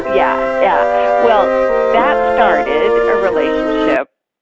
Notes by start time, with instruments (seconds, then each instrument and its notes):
0.00 bassoon C4, cello G4, horn C5, flute E5
0.69 bassoon B3, horn D5, flute F5
1.34 bassoon C4, horn C5, flute D#5
1.67 bassoon A#3
1.99 bassoon A3, cello F4, flute F5
2.65 bassoon A#3, horn A#4, flute D5
3.32 bassoon C4, cello D#4, flute D#5
3.65 horn A4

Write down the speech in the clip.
yeah, yeah. Well, that started a relationship